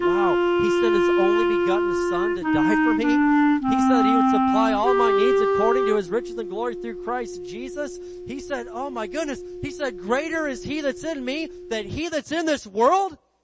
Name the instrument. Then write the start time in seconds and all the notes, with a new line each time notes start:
clarinet
0.00 F4
2.40 D#4
2.99 D4
3.59 C4
4.83 G4
6.00 F4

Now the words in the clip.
Wow. He sent his only begotten son to die for me. He said he would supply all my needs according to his riches and glory through Christ Jesus. He said, oh my goodness. He said, greater is he that's in me than he that's in this world.